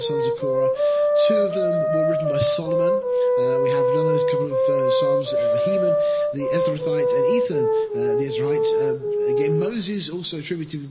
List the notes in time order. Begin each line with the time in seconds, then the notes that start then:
0.00 A#4
0.39 C5
0.75 D5
1.50 D#5
2.24 D5
2.64 C5
3.01 B4
4.49 C5
5.25 D5
6.38 C5
6.78 B4
7.50 A4
7.88 G#4
8.26 A4
8.99 G#4